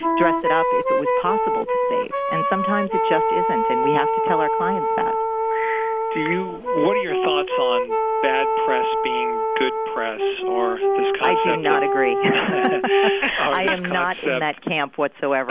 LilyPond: \new Staff \with { instrumentName = "saxophone" } { \time 4/4 \tempo 4 = 145 e'4 b'4 c''8 b'8 a'4 | b'4 cis''2 a'4~ | a'1~ | a'1 |
b'4 fis'4 b'4 a'4~ | a'1~ | a'8 g'8 fis'4 g'4 a'4 | g'2 fis'4 g'4 | }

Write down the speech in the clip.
dress it up if it was possible to save. And sometimes it just isn't, and we have to tell our clients that. Do you? What are your thoughts on bad press being good press, or this concept? I do not of, agree. I am not in that camp whatsoever.